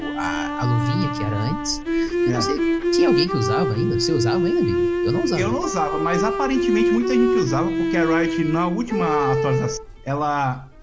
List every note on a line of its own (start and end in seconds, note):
0.00 1.85 D4
1.85 2.09 E4
2.10 2.33 F4
2.35 2.57 G4
2.57 2.80 E4
2.82 3.27 F4
3.27 3.74 G4
3.74 5.60 F4
5.60 6.53 G4
6.54 7.00 F4
7.01 7.45 F#4
7.45 8.85 E4
8.89 9.82 A4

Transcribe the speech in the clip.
a, a luvinha que era antes. Que é. não sei, tinha alguém que usava ainda? Você usava ainda, Big? Eu não usava. Eu não usava, mas aparentemente muita gente usava, porque a Riot, na última atualização, ela